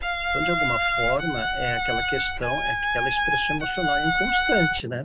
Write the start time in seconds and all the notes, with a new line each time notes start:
0.02 F5
1.18 F#5
2.42 G#5
3.60 F#5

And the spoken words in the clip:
Então, de alguma forma, é aquela questão, é aquela expressão emocional inconstante, né?